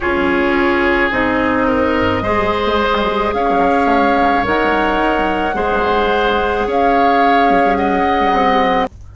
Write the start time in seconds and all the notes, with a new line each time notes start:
0.00 C#4 F4 G#4 C#5
1.11 C4 D#4 D#5
1.67 A#4
2.22 G#3 G#4 C5
3.33 C#4 C#5 F5
4.43 D#4 A#4 F#5
5.54 G#3 G#4 C5
6.66 C#4 C#5 F5
7.75 D#5 F#5
8.33 C4